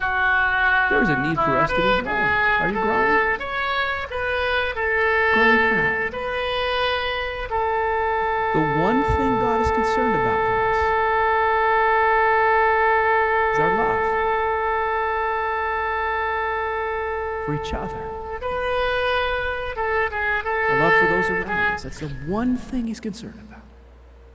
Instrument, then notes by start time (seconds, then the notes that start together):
oboe
0.00 F#4
1.35 E4
1.68 B4
2.05 G#4
2.73 A4
3.39 C#5
4.10 B4
4.75 A4
6.12 B4
7.50 A4
18.41 B4
19.76 A4
20.10 G#4
20.44 A4
21.47 G#4